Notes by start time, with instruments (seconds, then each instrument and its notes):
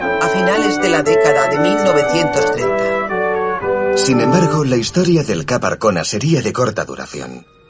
0.00 tuba C#4, trombone E4, horn A4, trumpet G5
0.53 tuba D4, trombone F#4, trumpet F#5
0.77 trombone G4, horn B4
1.05 tuba A3, trombone A4, horn C#5, trumpet E5
1.53 tuba D4, horn D5, trumpet F#5
1.83 tuba C#4
2.06 tuba B3, trombone D4
2.31 tuba A3, horn C#5
2.56 tuba G3, trombone E4, horn B4, trumpet E5
3.08 tuba F#3, trombone F#4, horn A4, trumpet D5
3.34 trumpet C#5
3.60 tuba G3, trombone B3, horn G4, trumpet B4
4.10 tuba D3, trombone D4, trumpet A4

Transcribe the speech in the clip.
a finales de la década de 1930. Sin embargo, la historia del Cap Arcona sería de corta duración.